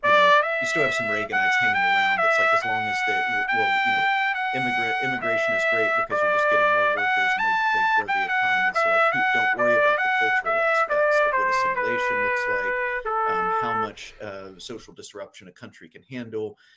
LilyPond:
\new Staff \with { instrumentName = "trumpet" } { \time 4/4 \tempo 4 = 138 d''4 e''2 fis''4 | g''4 e''4 fis''2 | g''2 fis''2 | e''2 d''2 |
fis''4 a''4. g''8 fis''4 | e''4 fis''4 d''4 fis''4 | e''4 d''4 c''4 b'4~ | b'2 a'2 | }